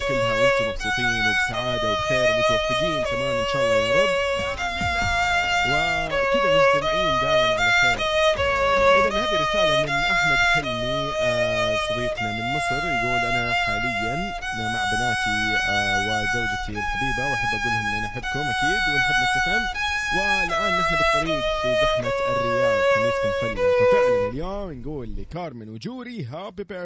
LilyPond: \new Staff \with { instrumentName = "violin" } { \time 4/4 \tempo 4 = 79 cis''4 fis''4 dis''2 | cis''2 f''2 | cis''4 dis''4 f''8 dis''8 cis''4 | dis''4 f''4 dis''2 |
f''2. fis''4~ | fis''2 gis''2 | fis''2 gis''4 e''4 | dis''4 cis''2 b'4 | }